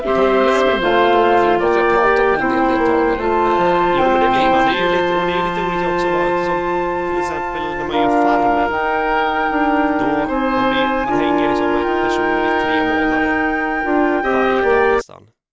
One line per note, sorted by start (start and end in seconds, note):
0.00 0.82 C4
0.00 0.80 G4
0.00 1.59 C5
0.00 0.79 E5
0.80 1.59 A3
0.80 1.99 F4
0.80 1.61 F5
1.59 2.38 A#3
1.59 2.38 D5
1.59 3.18 G5
2.01 2.38 G4
2.38 2.77 C4
2.38 3.17 E4
2.38 7.91 C5
2.77 3.17 A#3
3.17 3.56 A3
3.17 4.36 F4
3.17 3.97 A5
3.57 3.97 F3
3.97 4.76 C4
3.97 4.72 G5
4.36 4.75 E4
4.72 7.11 F3
4.72 8.72 F4
4.72 7.88 A5
7.11 7.90 F4
7.90 8.69 D4
7.90 10.27 A#4
7.90 8.69 F5
8.69 9.48 D#4
8.69 11.08 D#4
8.69 10.29 G5
9.50 10.28 D4
10.27 11.07 C4
10.27 11.06 C5
10.27 11.83 G#5
11.07 11.85 D4
11.07 12.66 F4
11.07 14.23 A#4
11.83 13.83 D#4
11.83 14.98 G5
12.67 13.83 D#4
13.83 14.22 D4
13.83 14.22 F4
14.22 14.62 C4
14.22 15.01 G4
14.22 14.62 D#5
14.62 15.01 A#3
14.62 15.01 D5